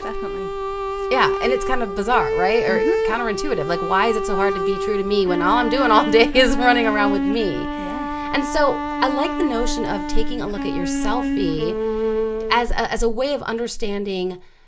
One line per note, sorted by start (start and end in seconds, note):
0.00 2.09 G4
2.09 3.14 A4
3.16 5.26 G4
5.27 6.32 D4
6.32 7.37 C#4
7.38 10.54 D4
10.55 11.58 C#4
11.58 12.63 A3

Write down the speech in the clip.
Definitely. Yeah. And it's kind of bizarre, right? Or mm-hmm. counterintuitive. Like, why is it so hard to be true to me when all I'm doing all day is running around with me? Yeah. And so, I like the notion of taking a look at your selfie as a, as a way of understanding